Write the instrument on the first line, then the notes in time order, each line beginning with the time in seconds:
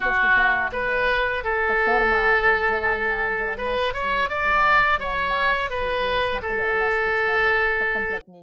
oboe
0.00 F#4
0.72 B4
1.44 A4
3.57 B4
3.93 C#5
4.29 D5
4.99 C#5
5.69 B4
6.42 A4